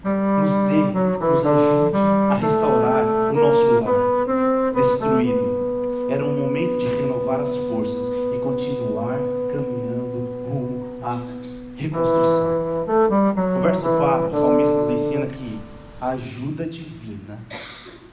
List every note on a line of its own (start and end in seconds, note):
0.03 0.93 G3
0.93 1.17 F#3
1.19 1.43 E3
1.43 1.90 D3
1.92 2.39 G3
2.40 3.34 A3
3.34 3.81 A#3
3.85 4.26 B3
4.26 4.73 C4
4.73 4.97 B3
4.99 5.22 A3
5.22 11.88 B3
11.92 12.86 E3
12.86 13.09 A3
13.09 13.33 G3
13.35 13.81 F#3
13.81 14.29 E3
14.30 15.26 D3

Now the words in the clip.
nos dê, nos ajude a restaurar o nosso lar destruído. Era um momento de renovar as forças e continuar caminhando rumo à reconstrução. O verso 4, o salmista nos ensina que a ajuda divina